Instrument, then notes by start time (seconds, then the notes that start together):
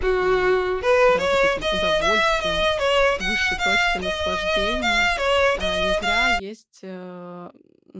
violin
0.01 F#4
0.82 B4
1.18 C#5
1.61 D#5
2.01 E5
2.41 D#5
2.79 C#5
3.20 F#5
3.58 F5
4.02 D#5
4.81 F5
5.17 C#5
5.59 D#5
6.02 F5